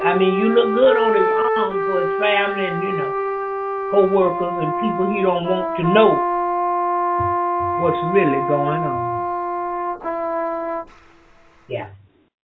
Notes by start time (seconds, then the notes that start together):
0.00 G4
0.85 A4
1.69 G4
4.20 F4
5.43 E4
5.82 F4
10.03 E4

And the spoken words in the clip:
I mean, you look good on his arm for his family and, you know, co-workers and people he don't want to know what's really going on. Yeah.